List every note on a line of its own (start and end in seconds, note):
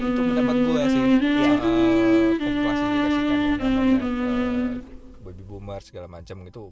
0.00 0.80 B3
0.80 1.20 C4
1.20 1.60 D4
1.62 2.39 E4
2.39 3.59 D4
3.59 3.99 C4
4.00 4.80 B3